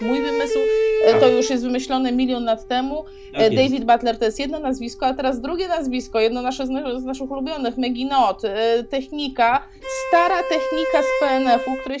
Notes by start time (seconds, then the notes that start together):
0.00 A#4
0.49 A4
1.52 G4
9.82 C5